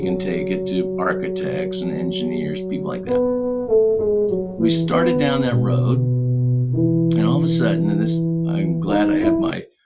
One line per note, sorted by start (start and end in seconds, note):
0.00 3.06 F#3
3.07 3.68 B3
3.68 3.99 A3
3.99 4.29 G#3
4.29 4.58 F#3
4.58 4.89 E3
4.91 5.51 B3
5.51 6.73 B2
6.73 8.87 E3
8.90 9.20 D#4
9.23 9.51 E4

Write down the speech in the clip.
can take it to architects and engineers, people like that. We started down that road. And all of a sudden, and this, I'm glad I had my